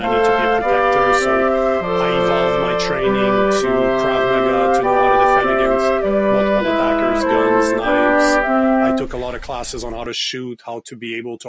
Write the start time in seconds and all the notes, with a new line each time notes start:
0.00 A3 A4 C5 F5
0.60 B3 G4 D5
1.19 C4 E5
1.53 C5
1.80 F3 A4 D5
2.99 G3 G4 B4
3.60 C3 C5 E5
4.24 C4
4.52 F5
4.82 B3 D5 G5
5.41 C4 E5
5.69 C5
6.01 G3 B4 D5
6.60 G#3 E4 E5
7.20 A3 A4 C5
7.81 B3 D4 G4 D5
8.42 C4 E5